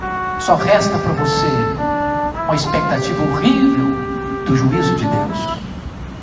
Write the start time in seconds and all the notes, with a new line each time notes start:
0.01 F#4
0.57 G4
1.16 A4
1.77 D4
2.34 E4
2.65 F4
2.94 G4
4.71 A4
5.01 D4
5.28 E4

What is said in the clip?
só resta para você uma expectativa horrível do juízo de Deus.